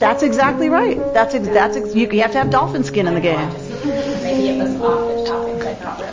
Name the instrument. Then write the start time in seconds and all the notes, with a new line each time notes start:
tuba
0.01 C#4
0.47 C4
0.97 C#4
1.44 G#3
2.41 C#3
3.85 C#4
4.30 C4
4.79 A#3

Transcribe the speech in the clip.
That's exactly right. That's ex- that's ex- you, you have to have dolphin skin in the game. Maybe it was off the topic, but not really.